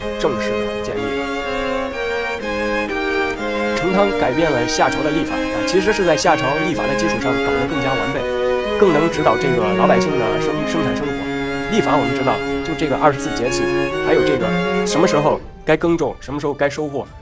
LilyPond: <<
  \new Staff \with { instrumentName = "violin" } { \time 4/4 \tempo 4 = 125 dis''2 f''2 | g''4 gis''4 g''4 f''4~ | f''4 g''2 gis''4~ | gis''4 g''4 gis''4 f''4 |
fis''4 dis''4. e''8 fis''4 | cis''4 dis''2 f''4~ | f''2.~ f''8 fis''8 | gis''4 fis''4 f''4 dis''4 | }
  \new Staff \with { instrumentName = "violin" } { \time 4/4 c''2 cis''2~ | cis''4 c''4 g'4 c''4 | ais'2. c''4 | ais'8 c''8 cis''4 c''4 gis'4 |
cis''4 b'2. | ais'2 gis'2~ | gis'1 | cis''4. c''8 cis''4 c''4 | }
  \new Staff \with { instrumentName = "viola" } { \time 4/4 gis'1 | ais'4 dis'2. | d'4 dis'2.~ | dis'2. cis'4~ |
cis'4 fis'4 gis'4 fis'4~ | fis'2 c'4 cis'4~ | cis'2.~ cis'8 dis'8 | f'4 fis'4 gis'4.~ gis'16 fis'16 | }
  \new Staff \with { instrumentName = "cello" } { \time 4/4 gis2 cis'4 c'4 | ais4 gis4 ais4 gis4 | ais4 dis'4 cis'4 c'8 cis'8 | dis'4 dis4 gis4 cis'8 b8 |
ais4 b4 gis4 dis8 e8 | fis4 dis4 gis4 cis4~ | cis2. cis'4 | cis4 dis4 f8 fis8 gis4 | }
>>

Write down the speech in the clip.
正式的建立了。成汤改变了夏朝的历法啊，其实是在夏朝历法的基础上搞得更加完备，更能指导这个老百姓的生生产生活。历法我们知道，就这个二十四节气，还有这个什么时候该耕种，什么时候该收获，